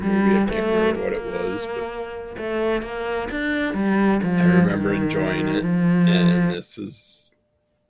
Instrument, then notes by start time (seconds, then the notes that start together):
cello
0.01 G3
0.49 A3
0.95 A#3
2.37 A3
2.81 A#3
3.31 D4
3.74 G3
4.22 F3
4.70 D#3
5.62 F3